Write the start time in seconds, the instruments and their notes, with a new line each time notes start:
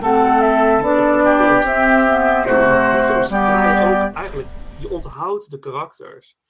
0.00 bassoon A3, clarinet C4, oboe A4, flute F#5
0.41 flute E5
0.81 bassoon B3, clarinet D4, flute D5
1.24 oboe G4
1.63 bassoon C4, clarinet C4, flute E5
2.06 clarinet B3
2.45 bassoon C3, clarinet A3, oboe F#4, flute C5
3.29 bassoon G3, clarinet B3, oboe G4, flute D5